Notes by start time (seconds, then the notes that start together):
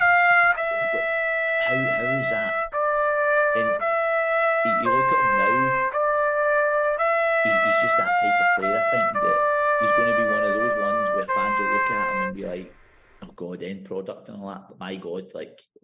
0.00 F5
0.56 E5
2.72 D5
3.80 E5
4.85 C5
5.92 D5
6.98 E5
8.05 F5
8.61 E5
9.14 D5
11.27 C5